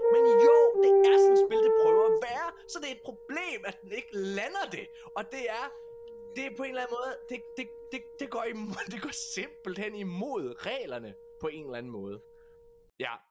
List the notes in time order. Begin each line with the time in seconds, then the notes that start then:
0.00 A#4
0.74 G4
1.50 A4
2.24 A#4